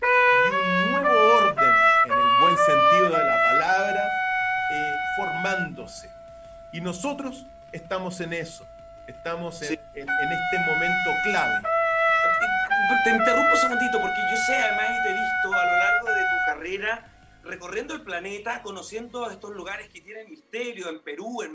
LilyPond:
\new Staff \with { instrumentName = "trumpet" } { \time 4/4 \tempo 4 = 116 b'4 cis''4 d''4 e''4 | cis''4 d''4 e''4 fis''4~ | fis''2. e''4~ | e''1~ |
e''2.~ e''8 fis''8~ | fis''2~ fis''8 e''4. | fis''8 g''4 e''4 fis''4.~ | fis''2 f''4 fis''4 | }